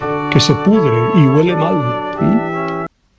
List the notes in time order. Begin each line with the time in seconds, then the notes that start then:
0.00 D3 F#4 A4 D5
0.71 A3 E4 C#5
1.43 F#3 D4 D5
2.14 E3 G4 E5
2.52 C#4